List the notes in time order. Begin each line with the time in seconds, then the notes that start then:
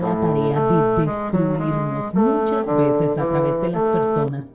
0.01 A2
0.54 A3
1.05 G#3
1.31 F#3
1.58 G#3
2.14 A3
2.65 D3
3.16 E3
3.73 A3